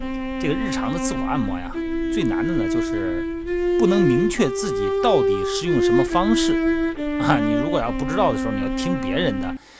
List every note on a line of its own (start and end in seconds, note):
0.00 1.72 C4
1.74 3.46 E4
3.46 4.33 F4
4.36 5.64 G4
5.64 6.08 F4
6.09 6.96 E4
6.96 7.83 D4
7.84 9.57 C4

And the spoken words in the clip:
这个日常的自我按摩呀，最难的呢就是不能明确自己到底是用什么方式啊。你如果要不知道的时候，你要听别人的，